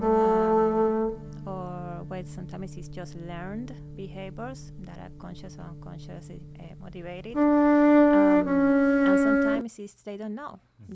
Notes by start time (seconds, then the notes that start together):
0.00 A3
1.11 D3
7.33 D4
8.44 C#4